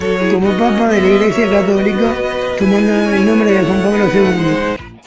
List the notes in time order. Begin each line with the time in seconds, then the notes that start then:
0.00 F#3 F#4 A4 C#5
0.19 E4 G#4
0.42 B3 D#4 F#4 D#5
0.61 A#3 C#4
0.85 G#3 B3 D#5 E5
1.29 A#3 F#4 C#5
1.72 B3 B4 D#5
2.59 E4 G#5
2.83 D#4
3.04 C#4 C#5
3.27 B3
3.48 A3 F#5
3.90 B3 D#4 B4
4.14 A3
4.34 G#3 C5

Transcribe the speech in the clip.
como papa de la Iglesia Católica, tomando el nombre de Juan Pablo II.